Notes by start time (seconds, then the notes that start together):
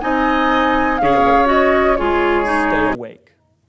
0.00 C4 D#4 D#5 G#5
0.98 C#4 G#4 C#5 F5
1.45 F#4 D#5
1.95 G#3 F4 G#4 C#5
2.45 D#4